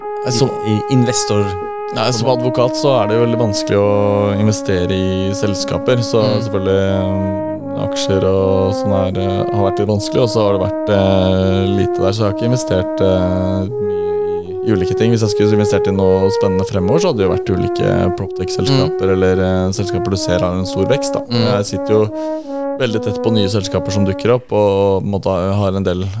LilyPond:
\new Staff \with { instrumentName = "horn" } { \time 4/4 \tempo 4 = 79 gis'2. dis'4~ | dis'4 cis'2.~ | cis'4 dis'4 cis'4 c'4 | f'4 dis'2 f'4 |
dis'2 gis'4 fis'4 | gis'4 ais'4 gis'8 fis'8 f'4 | fis'2 f'8 dis'8 cis'4 | b8 cis'8 dis'8 cis'8 b4 cis'4 | }